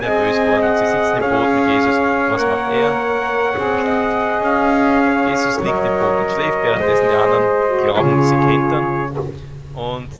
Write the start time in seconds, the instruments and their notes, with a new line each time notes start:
0.00 double bass C4, saxophone G#4, flute D#5, trumpet G#5
0.61 trumpet F#5
1.20 double bass C#4, flute C#5, trumpet F5
2.35 double bass A#3, saxophone A#4, trumpet F#5
3.55 double bass C4, saxophone G#4
3.83 flute D#5
4.40 double bass C#4, trumpet F5
5.05 flute C#5
5.60 double bass F#3, saxophone A#4, trumpet D#5
6.79 double bass G#3, saxophone G#4, flute C5
7.67 saxophone F#4
7.93 saxophone F4, flute G#4, trumpet C#5
7.99 double bass C#3